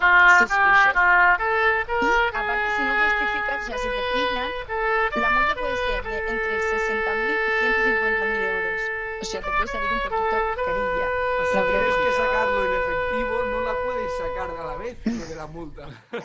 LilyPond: \new Staff \with { instrumentName = "oboe" } { \time 4/4 \tempo 4 = 129 f'4 g'4 f'4 a'4 | ais'4 gis'2. | b'2 a'4 d''4 | b'4 a'2.~ |
a'1~ | a'16 d''8 cis''4 a'4 b'4~ b'16~ | b'1~ | b'1 | }